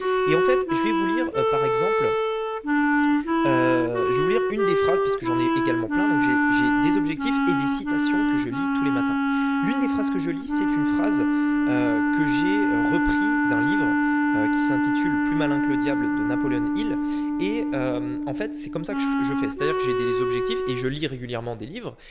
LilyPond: \new Staff \with { instrumentName = "clarinet" } { \time 4/4 \tempo 4 = 92 fis'4 e'4 a'2 | d'4 e'4 fis'4 g'4 | e'4 d'2 cis'4 | d'4 cis'2. |
d'1~ | d'1~ | d'1~ | d'4 cis'4 fis'2 | }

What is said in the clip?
Et en fait, je vais vous lire par exemple. Euh, je vais vous lire une des phrases parce que j'en ai également plein. Donc j'ai des objectifs et des citations que je lis tous les matins. L'une des phrases que je lis, c'est une phrase euh, que j'ai repris d'un livre euh, qui s'intitule Plus malin que le diable de Napoleon Hill. Et en fait, c'est comme ça que je, fais. C'est-à-dire que j'ai des objectifs et je lis régulièrement des livres.